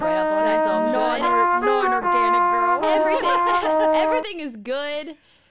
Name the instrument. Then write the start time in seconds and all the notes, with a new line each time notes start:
trombone
0.00 D#4
1.21 F4
1.61 G#4
1.82 F#4
2.02 F4
2.80 D#4
3.23 F4
3.63 D#4